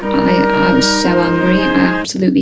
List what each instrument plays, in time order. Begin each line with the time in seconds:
0.00 bassoon G3, cello D#4, oboe A#4
1.03 bassoon G#3, oboe C5
1.57 oboe G#4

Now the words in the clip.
I, I was so angry. I absolutely